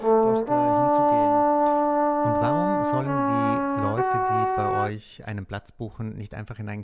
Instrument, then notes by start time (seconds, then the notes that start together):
trombone
0.00 A3
0.46 D4
3.04 C#4
3.97 F#4